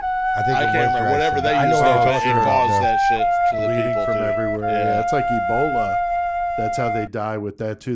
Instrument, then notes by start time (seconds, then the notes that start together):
flute
0.00 F#5
1.41 F5
2.11 A5
2.82 G5
3.18 F5
3.52 E5
4.60 F5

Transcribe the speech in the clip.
I think I it can't was remember right whatever so they I used, know to what to, you're it caused that shit to the bleeding people from too. everywhere. Yeah. it's like Ebola. That's how they die with that too.